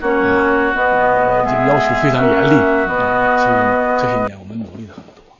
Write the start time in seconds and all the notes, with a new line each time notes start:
0.00 A#3 C#4 F#4 C#5
0.74 B3 D#5
1.44 G#3 G#4 E5
2.15 A#3 C#4 F#4
2.87 B3 D#5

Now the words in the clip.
啊，呃，这个要求非常严厉啊，所以呢，这些年我们努力了很多。